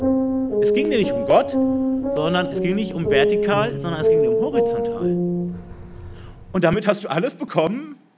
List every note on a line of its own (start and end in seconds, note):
0.00 0.50 C4
0.50 1.00 G#3
1.02 1.51 C#4
1.51 2.02 C4
2.03 2.52 C#4
2.52 3.03 F#3
3.04 3.52 G#3
3.52 4.00 C#3
4.00 4.51 A3
4.53 4.99 A#3
4.99 5.50 F3